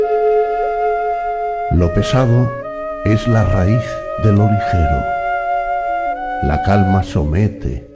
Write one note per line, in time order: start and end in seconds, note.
0.00 1.76 F5
1.76 2.19 D#5
2.19 2.61 C#5
2.61 4.38 D#5
4.38 6.14 F5
6.14 7.02 F#5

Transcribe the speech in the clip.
Lo pesado es la raíz de lo ligero. La calma somete